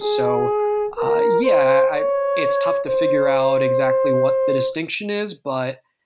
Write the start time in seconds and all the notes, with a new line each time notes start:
0.00 G#4
0.96 A#4
1.43 C5
1.90 C#5
2.86 C5